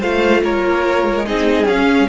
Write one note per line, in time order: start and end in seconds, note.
0.00 0.43 A3
0.00 1.24 F4
0.00 0.41 C5
0.00 0.43 F5
0.43 1.25 A#3
0.43 1.25 A#4
0.43 1.25 C#5
1.25 1.65 C4
1.25 1.67 D#4
1.25 2.07 G#4
1.25 1.66 D#5
1.65 2.06 C#4
1.65 2.08 C#4
1.65 2.08 F5